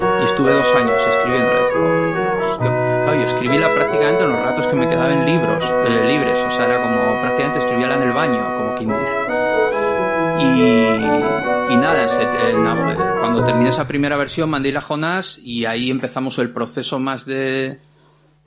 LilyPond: <<
  \new Staff \with { instrumentName = "trumpet" } { \time 4/4 \tempo 4 = 139 cis''4 dis''4 e''4 dis''4 | cis''2 b'2 | e''4 fis''2 gis''4~ | gis''4 dis''2.~ |
dis''1~ | dis''8 e''4 fis''4 gis''4.~ | gis''8 e''4 fis''2 e''8 | d''4 cis''8 d''16 e''16 cis''4 b'4 | }
  \new Staff \with { instrumentName = "horn" } { \time 4/4 ais'4 b'4 cis''4 b'4~ | b'4 ais'4 fis'2 | b'4 cis''4 b'2~ | b'1~ |
b'1~ | b'8 gis'4 b'2~ b'8~ | b'8 cis''4 a'4 d''8 cis''4~ | cis''8 b'4 ais'16 gis'16 ais'4 fis'4 | }
  \new Staff \with { instrumentName = "trombone" } { \time 4/4 fis'1 | gis'4 fis'8 e'8 dis'2 | e'2 dis'4 e'4~ | e'4 fis'2.~ |
fis'1~ | fis'8 e'4 dis'4 e'4.~ | e'4. d'8 e'8 fis'4.~ | fis'4 gis'8 cis'8 fis'8 e'8 dis'4 | }
  \new Staff \with { instrumentName = "tuba" } { \time 4/4 fis4 b4 ais4 b4 | e4 fis4 b,2 | gis4 a4 b4 e4~ | e4 b2.~ |
b1~ | b8 cis'4 b8 a8 gis8 fis8 e8~ | e8 a4 d'8 cis'8 b4 ais8 | b4 e4 fis4 b,4 | }
>>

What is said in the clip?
y estuve dos años escribiendo. Le decía, oh Dios, yo, claro, yo escribíla prácticamente en los ratos que me quedaban libros, eh, libres, o sea, era como prácticamente escribíala en el baño, como quien dice. Y, y nada, cuando terminé esa primera versión mandé a Jonás y ahí empezamos el proceso más de,